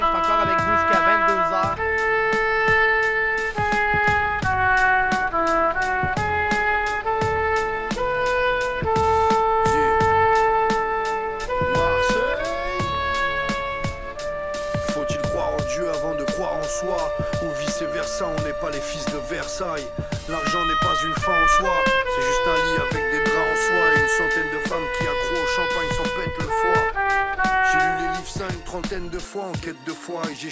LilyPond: \new Staff \with { instrumentName = "oboe" } { \time 4/4 \tempo 4 = 68 e'2 a'2 | gis'4 fis'4 e'8 fis'8 gis'4 | a'4 b'4 a'2~ | a'4 b'4 cis''2 |
d''1~ | d''2. dis''4 | d''8 c''8 b'4 a'2 | b'2 a'8 g'8 fis'4 | }